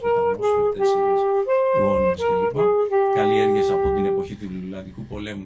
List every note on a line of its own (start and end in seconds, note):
0.00 0.36 A#4
0.38 0.74 G#4
0.75 1.45 G4
1.45 2.17 C5
2.17 2.53 A#4
2.53 2.88 G#4
2.88 4.31 G4